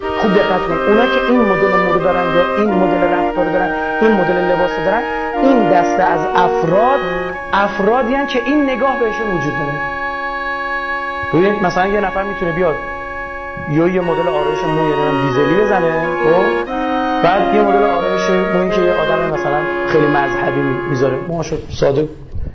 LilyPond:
<<
  \new Staff \with { instrumentName = "flute" } { \time 4/4 \tempo 4 = 90 dis''2 d''4 dis''4 | f''4 g''2 gis''4 | f''4 fis''4 gis''2~ | gis''1~ |
gis''1~ | gis''4 ais''2 gis''4~ | gis''4 fis''4 f''4 dis''4~ | dis''4 cis''2. | }
  \new Staff \with { instrumentName = "oboe" } { \time 4/4 ais'4 c''4 d''4 c''4 | ais'1~ | ais'2 dis''4 cis''4~ | cis''1~ |
cis''1~ | cis''2 dis''2 | cis''4 dis''4. cis''4. | c''4 gis'2. | }
  \new Staff \with { instrumentName = "clarinet" } { \time 4/4 g'1 | f'4 dis'2. | f'4 fis'2 f'4~ | f'1~ |
f'1~ | f'4 fis'2. | f'4 dis'4 f'8 gis'8 ais'4 | gis'8 fis'8 f'2. | }
  \new Staff \with { instrumentName = "bassoon" } { \time 4/4 dis'4 c'4 b4 c'4 | d'4 dis'2. | d'4 dis'8 ais8 b8 f8 cis'4~ | cis'1~ |
cis'1~ | cis'4 fis'8 f'8 dis'8 cis'8 b4~ | b16 ais8. c'4 cis'4 fis4 | gis4 cis2. | }
>>